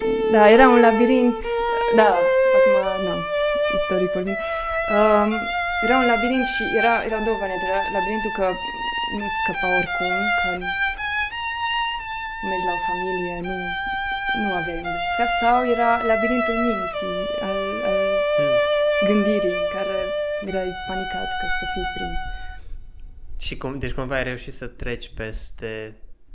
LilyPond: \new Staff \with { instrumentName = "violin" } { \time 4/4 \tempo 4 = 85 a'2 ais'4 c''4 | d''2 e''4. f''8~ | f''4 g''4 a''2 | ais''4 a''8 g''8 f''4 g''8 gis''8 |
ais''4 a''2 g''4~ | g''4 f''4 e''2 | d''1~ | d''4 fis''2. | }